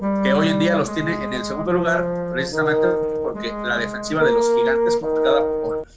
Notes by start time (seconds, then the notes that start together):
0.00 G3
0.84 G#3
1.68 F3
2.50 D#3
3.33 G#3
4.17 A#3
5.00 D#3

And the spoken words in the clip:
que hoy en día los tiene en el segundo lugar, precisamente porque la defensiva de los gigantes, comandada por